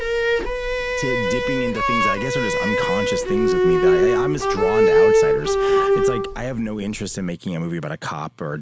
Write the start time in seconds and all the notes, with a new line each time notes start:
0.00 A#4
0.45 B4
1.75 C#5
2.15 B4
3.25 F#4
4.40 G4
4.56 A4
5.44 G4